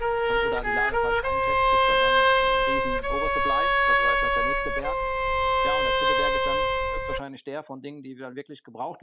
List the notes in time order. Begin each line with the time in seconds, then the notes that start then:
0.00 A#4
0.63 G#4
0.92 A#4
1.23 C5
3.02 C#5
4.83 C5